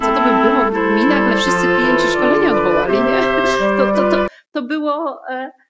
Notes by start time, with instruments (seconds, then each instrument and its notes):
0.00 bassoon A3, clarinet C4, oboe E4, flute A4
0.71 clarinet E4, oboe A4, flute C5
1.07 bassoon G3
1.43 bassoon F3, clarinet F4
1.80 bassoon E3
2.13 bassoon D3, flute D5
2.52 oboe B4
2.84 bassoon C3, clarinet G4, oboe C5, flute E5
3.58 bassoon G3, flute D5
3.93 clarinet F4, oboe B4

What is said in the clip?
Co to by było, gdyby mi nagle wszyscy klienci szkolenia odwołali, nie? To, to, to, to, było, e,